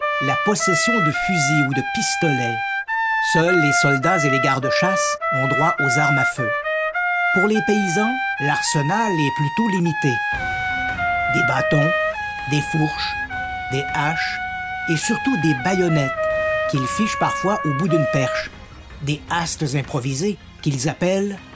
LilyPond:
\new Staff \with { instrumentName = "trumpet" } { \time 4/4 \tempo 4 = 104 d''4 e''4 f''4 g''4~ | g''4 a''4 f''4 e''4 | d''4 e''4 f''4 d''8 dis''8 | f''4 g''4. gis''8 ais''4~ |
ais''4 gis''4 fis''4 f''4 | dis''4 gis''2 fis''4~ | fis''2 gis''4 fis''8 e''8 | dis''4 cis''2 dis''4 | }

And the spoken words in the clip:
la possession de fusils ou de pistolets. Seuls les soldats et les gardes-chasse ont droit aux armes à feu. Pour les paysans, l'arsenal est plutôt limité. Des bâtons, des fourches, des haches et surtout des baïonnettes qu'ils fichent parfois au bout d'une perche, des hastes improvisés qu'ils appellent